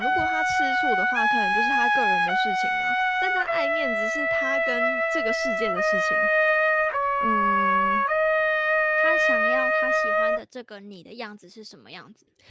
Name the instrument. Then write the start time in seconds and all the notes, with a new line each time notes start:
trumpet
0.00 F#5
1.15 G#5
2.28 F#5
3.46 E5
5.75 D#5
6.92 C#5
8.07 D#5